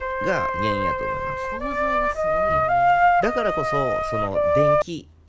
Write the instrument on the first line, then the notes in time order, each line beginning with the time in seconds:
flute
0.00 C5
1.59 D5
2.15 D#5
2.68 F5
3.21 D#5
4.33 D5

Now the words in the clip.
が原因やと思います。構造がすごいよね、だからこそその電気